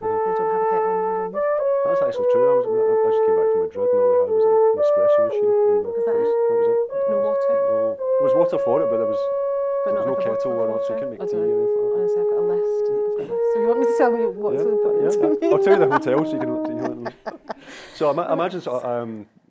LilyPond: \new Staff \with { instrumentName = "horn" } { \time 4/4 \tempo 4 = 113 a'2~ a'8 d''8 cis''4 | b'4 a'2 b'4 | a'4 d''4 gis'4 ais'4~ | ais'4 cis''2 c''4 |
cis''1~ | cis''4 gis'2.~ | gis'4 ais'2 gis'4~ | gis'4 g'4 dis'2 | }